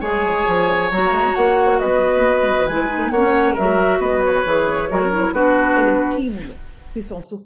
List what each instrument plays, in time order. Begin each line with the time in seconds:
0.00 bassoon G#3, clarinet G#4, oboe C#5, flute G#5
0.47 bassoon F3
0.91 bassoon F#3, clarinet F#4, flute A#5
1.11 bassoon G#3
1.34 bassoon A#3, flute F#5
1.79 bassoon B3, oboe B4, flute D#5
2.66 bassoon G#3, clarinet E4, flute G#5
2.88 clarinet D#4
3.10 bassoon A#3, clarinet C#4, oboe C#5, flute F#5
3.54 bassoon F#3, clarinet F#4, oboe A#4, flute E5
4.00 bassoon B3, oboe B4, flute D#5
4.25 flute C#5
4.45 bassoon E3, clarinet G#4
4.89 bassoon F#3, clarinet F#4, oboe A#4
5.12 clarinet E4
5.31 bassoon B3, clarinet D4, oboe F#4, flute B4